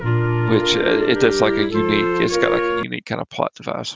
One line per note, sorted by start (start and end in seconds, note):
0.00 0.58 A#2
0.00 1.44 D4
0.00 1.12 F4
0.00 1.70 A#4
0.58 0.85 A#3
0.85 1.13 A3
1.12 1.72 G3
1.12 1.68 G4
1.44 1.71 E4
1.68 2.29 F3
1.68 2.83 F4
1.68 2.25 A4
1.68 2.29 C5
2.29 2.83 A#3
2.29 2.83 A#4
2.29 2.83 C#5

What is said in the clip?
which uh, it does like a unique. It's got like a unique kind of plot device.